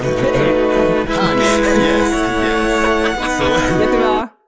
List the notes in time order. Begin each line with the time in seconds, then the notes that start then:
0.00 A3 D#4 F#4 B4
1.05 G#3 E4 B4 E5
1.59 F#5
2.11 A3 C#5
3.15 B3 D#4 B4
3.68 F#4